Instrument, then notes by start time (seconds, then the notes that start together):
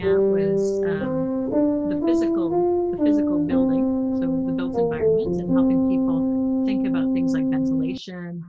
tuba
0.01 G3
1.00 C4
1.52 D4
2.01 E4
2.50 F4
2.98 D4
3.49 C4
4.73 A#3
4.99 A3
5.25 F3
5.48 C4